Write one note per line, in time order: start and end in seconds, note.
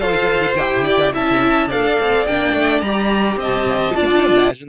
0.00 0.57 F4
0.00 0.56 A4
0.00 0.84 C5
0.00 0.55 F5
0.55 1.13 E4
0.55 1.12 G4
0.55 1.12 G5
0.84 1.12 D5
1.12 1.69 C#4
1.12 1.68 E4
1.12 1.67 E5
1.12 1.70 A5
1.67 1.98 D4
1.67 2.27 A4
1.67 3.37 D5
1.67 2.26 F5
2.00 2.27 C4
2.26 2.53 A#3
2.26 2.84 D4
2.26 2.80 G5
2.53 2.81 A3
2.80 3.36 G3
2.80 3.94 G4
2.80 3.37 A#5
3.36 3.92 C4
3.36 3.96 D#5
3.43 4.51 A5
3.94 4.51 D4
3.94 4.51 F4
3.94 4.51 D5